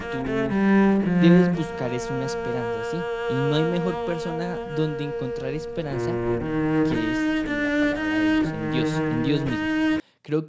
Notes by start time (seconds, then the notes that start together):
0.00 A#3
0.26 A3
0.50 G3
1.05 F3
1.54 A#3
5.90 A#2
6.40 D#3
6.93 D#4
7.46 D4
7.96 D#4
8.44 D#3
9.48 D#4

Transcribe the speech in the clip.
tú debes buscar es una esperanza, ¿sí? Y no hay mejor persona donde encontrar esperanza que es en la palabra de Dios, en Dios, en Dios mismo. Creo